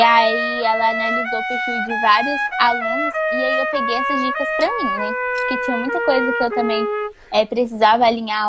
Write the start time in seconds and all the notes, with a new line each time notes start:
0.00 D#5
0.64 E5
1.25 F#5
1.88 G#5
2.51 F#5
2.81 E5
3.13 D#5
3.73 C#5
4.34 D#5
4.66 C#5
4.97 B4
5.88 A#4
6.50 G#4